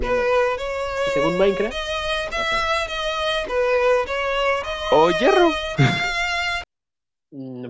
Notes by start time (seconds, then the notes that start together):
0.02 B4
0.57 C#5
1.70 D#5
2.31 E5
2.87 D#5
3.48 B4
4.06 C#5
4.63 D#5
5.76 F5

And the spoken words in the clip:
diamante. Y según Minecraft, no pasa nada. O hierro. Mm,